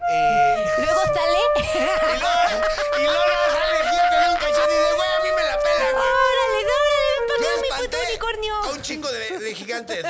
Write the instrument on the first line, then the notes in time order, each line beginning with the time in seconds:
flute
0.00 F5
0.55 D#5
1.08 D5
1.64 D#5
2.22 F5
2.48 D#5
2.77 D5
3.58 D#5
3.84 F5
4.40 D5
4.95 D#5
5.51 D5
5.78 C5
6.61 D5
7.16 A#4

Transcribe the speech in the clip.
eh, Luego sale. y luego, y sale fíjate de un cachete y dice, güey, a mí me la pelan, güey. ¡Órale, órale! ¡Ven para acá, mi puto unicornio! A un chingo de, de gigantes.